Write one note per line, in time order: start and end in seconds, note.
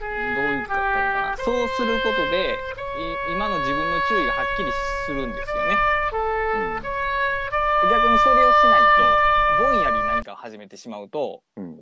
0.00 0.68 G#4
0.68 1.36 G4
1.38 2.74 C5
2.76 5.46 C#5
5.46 6.11 D5
6.11 6.80 A4
6.83 7.51 C#5
7.51 10.22 D5